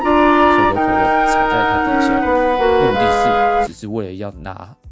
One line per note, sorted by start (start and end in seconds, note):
0.00 0.73 D4
0.00 0.72 F4
0.00 0.74 D5
0.00 0.73 A#5
0.72 2.55 D#4
0.72 1.82 D#4
0.72 2.20 A#4
0.72 1.47 G5
1.48 2.93 F#5
1.85 2.21 C#4
2.20 2.58 B3
2.20 3.67 B4
2.58 2.92 A#3
2.58 2.94 F#4
2.92 3.65 G#3
2.92 3.67 G#4
2.92 3.66 F5